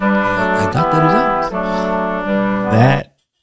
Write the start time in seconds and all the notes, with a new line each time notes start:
0.00 G3 D4 B4
0.34 F#3 A3 A4
0.72 E3 B3 E4 G4
1.49 F#3 A3 D4 A4
2.23 G3 B4
2.62 B3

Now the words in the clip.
I, I got the results. That